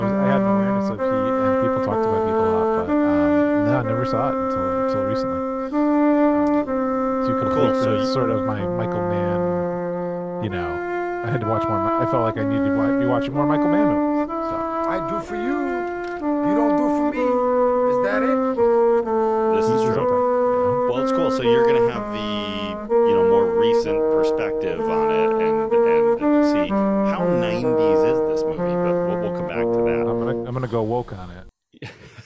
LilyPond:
\new Staff \with { instrumentName = "bassoon" } { \time 4/4 \tempo 4 = 63 g4 c'4 a4 d'4 | c'2 d'4 c'4~ | c'4 f2 f'4 | e'4 cis'4 d'4 e'4 |
f'4 d'4 b4 c'8 ais8 | a4 b4 c'8 ais8 gis4 | ais4 dis4 a4 ais8 d'8 | g8 f8 dis4 f4 ais,4 | }